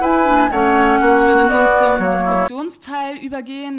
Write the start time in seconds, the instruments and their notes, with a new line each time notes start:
0.00 bassoon E4, clarinet E4, oboe B4, flute G#5
0.24 clarinet D4
0.50 bassoon A3, clarinet C#4, oboe C#5, flute F#5
0.99 bassoon A#3, oboe F#4
1.49 clarinet B3, bassoon B3, flute D5
1.98 bassoon F#3, clarinet A#3, flute C#5
2.24 oboe E4